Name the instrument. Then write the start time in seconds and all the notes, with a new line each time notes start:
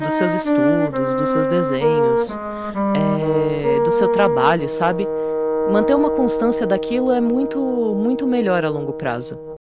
bassoon
0.00 D#4
0.45 D4
0.91 C4
1.79 A#3
2.27 G#3
2.73 G3
3.19 D#3
3.62 A#3
4.57 D#3